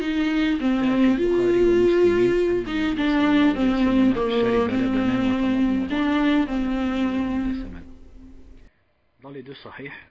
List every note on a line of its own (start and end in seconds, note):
0.00 0.59 D#4
0.60 1.17 C4
1.17 2.64 F4
2.66 2.96 D#4
2.97 3.55 D4
3.55 4.14 C4
4.15 4.69 A#3
4.69 5.87 C4
5.90 6.47 D4
6.47 7.64 C4